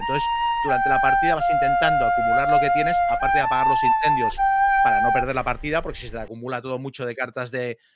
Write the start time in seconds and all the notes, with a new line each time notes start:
0.00 A#5
0.67 G5
1.38 F5
3.19 G5
3.41 A5
4.37 G5